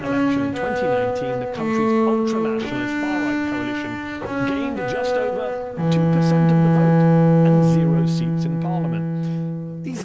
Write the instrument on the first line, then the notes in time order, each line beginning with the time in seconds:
double bass
0.00 C#4
0.53 B3
1.57 A3
2.64 D4
4.25 C#4
4.75 B3
5.77 E3